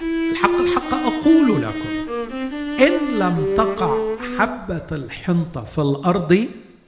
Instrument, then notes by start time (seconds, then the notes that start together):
viola
0.00 E4
0.38 F4
0.81 D#4
1.22 D4
1.68 D#4
2.07 A#3
2.30 C4
2.50 D4
3.35 G3
3.76 A3
4.18 B3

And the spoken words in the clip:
الحق الحق أقول لكم. إن لم تقع حبة الحنطه في الأرض